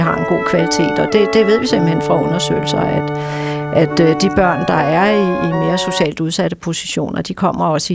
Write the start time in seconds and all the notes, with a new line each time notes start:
0.00 C#4 E4 A4 E5
0.56 D4 F#5
1.09 A3 C#4 E5
1.66 D3 D4 F#5
3.88 D4 F#4
4.40 C#4 D5 G#5
4.71 B3
4.95 C#4 F4 C#5
5.49 F#3 F#4 A#5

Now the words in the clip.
har en god kvalitet. Og det, det ved vi simpelthen fra undersøgelser, at, at øh, de børn, der er i, i mere socialt udsatte positioner, de kommer også